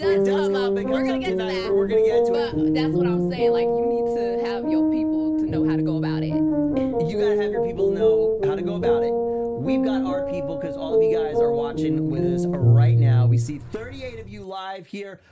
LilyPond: \new Staff \with { instrumentName = "tuba" } { \time 4/4 \tempo 4 = 143 g2 c'4 fis4 | g8 a8 ais4 dis4 f4 | ais2. dis'4~ | dis'4 dis2 dis'8 d'8 |
c'8 ais8 gis4 ais8 g8 a4 | g8 f8 ais2 c'4 | cis'2 a4 ais4 | dis4 f4 ais,2 | }